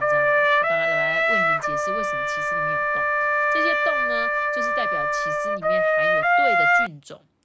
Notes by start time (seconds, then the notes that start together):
0.00 D5
0.63 E5
1.62 D5
5.62 D#5
6.22 F5